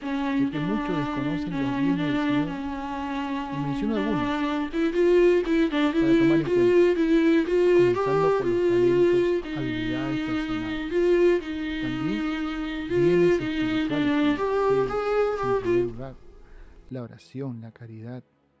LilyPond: \new Staff \with { instrumentName = "viola" } { \time 4/4 \tempo 4 = 121 cis'4 d'2 cis'4 | d'4 cis'2. | d'4. e'8 f'4 e'8 d'8 | e'4 f'4 e'4 f'4 |
g'4 f'2 dis'4~ | dis'2 f'4 dis'4~ | dis'2 f'4 dis'4 | d'4 g'4 gis'4 g'8 f'8 | }